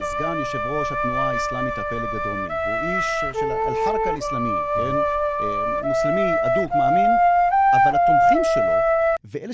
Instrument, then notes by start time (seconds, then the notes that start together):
flute
0.00 D5
2.48 E5
3.33 A4
4.20 D5
5.82 E5
6.70 F5
7.50 G5
7.92 F5
8.34 E5